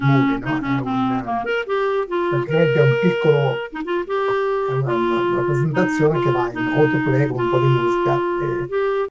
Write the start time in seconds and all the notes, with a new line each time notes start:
0.00 C#4
0.43 D#4
0.60 C#4
0.82 C4
1.24 A#3
1.44 A#4
1.66 G4
2.07 F4
2.47 A#4
3.72 D#4
3.84 F4
4.06 G4
4.85 F4
5.71 D#4
6.10 F4
6.52 D#4
7.35 F4
8.69 G4